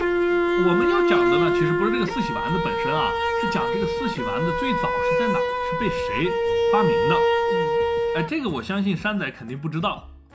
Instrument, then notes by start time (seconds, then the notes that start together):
violin
0.00 F4
2.09 A#4
4.17 B4
6.23 A#4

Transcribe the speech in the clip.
我们要讲的呢，其实不是这个四喜丸子本身啊，是讲这个四喜丸子最早是在哪儿，是被谁发明的。嗯，哎，这个我相信山仔肯定不知道，